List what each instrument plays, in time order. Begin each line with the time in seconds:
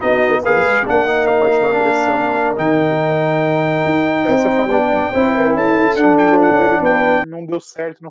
0.00 tuba B3, trombone D#4, horn F#4, trumpet D#5
0.41 tuba A#3, trombone G#4, horn B4, trumpet F5
0.65 tuba G#3
0.85 tuba A#3, trombone D4, horn A#4, trumpet F#5
1.06 trombone D#4
1.27 trumpet F5
1.70 trombone D4
2.56 tuba D#3, trombone D#4, trumpet G5
3.84 tuba D#4
4.28 tuba C4, horn C5
4.67 tuba B3, trombone D4, horn D5
5.11 tuba C4, trombone E4, horn C5
5.34 horn A#4
5.53 tuba C#4, horn A4, trumpet A5
5.95 tuba D4, trombone D4, trumpet F#5
6.17 trumpet G5
6.41 trumpet F#5
6.50 tuba C#4
6.80 tuba B3, horn B4, trumpet G5